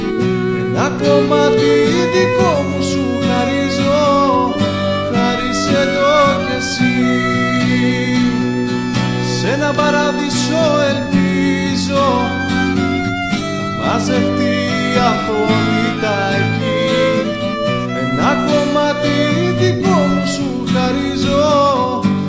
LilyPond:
\new Staff \with { instrumentName = "violin" } { \time 4/4 \tempo 4 = 94 fis'4. gis'8 a'4 b'4 | cis''2. d''4 | e''4 fis''4 g''4 e''4 | a''1~ |
a''2. g''4 | f''4 e''4 d''4 e''4 | f''4 g''4 c''4 d''4 | e''4 d''2 e''4 | }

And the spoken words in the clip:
Ένα κομμάτι δικό μου σου χαρίζω Χάρισε το κι εσύ. Σ' ένα παράδεισο ελπίζω Θα μαζευτεί η αθωότητα εκεί. Ένα κομμάτι δικό μου σου χαρίζω